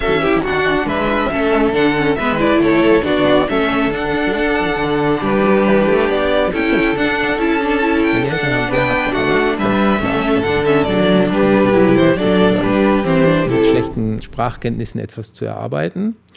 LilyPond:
<<
  \new Staff \with { instrumentName = "violin" } { \time 4/4 \tempo 4 = 138 e''4 fis''4 e''2 | fis''4 e''8 d''8 cis''4 d''4 | e''4 fis''2. | b'2 d''4 g''4 |
fis''4 a''4. g''8 fis''4 | g''4 fis''4 e''2 | fis''8 e''8 d''4 b'4. c''8 | d''4 b'4 c''4 a'4 | }
  \new Staff \with { instrumentName = "violin" } { \time 4/4 a'8 g'8 fis'4 b'4 a'4~ | a'4 b'4 a'4 fis'4 | a'1 | g'2. a'4~ |
a'1 | b'4 fis'4 b'4 a'4~ | a'2 g'2 | a'4 g'2. | }
  \new Staff \with { instrumentName = "viola" } { \time 4/4 fis'8 e'8 d'2 cis'4 | d'8 cis'8 b8 e'4. d'4 | cis'4 d'2.~ | d'2. e'4 |
d'4 e'8 d'8 e'4 d'4~ | d'2. cis'4 | d'8 cis'8 d'2 e'4 | d'2 c'8 d'8 e'4 | }
  \new Staff \with { instrumentName = "cello" } { \time 4/4 cis'4 d'4 gis4 a4 | d4 gis4 a4 b4 | a4 d'2 d4 | g4. a8 b4 cis'4 |
d'4 cis'2 d'4 | b4 a4 g4 a4 | d4 fis4 g4 fis8 e8 | fis4 g4 e4 c4 | }
>>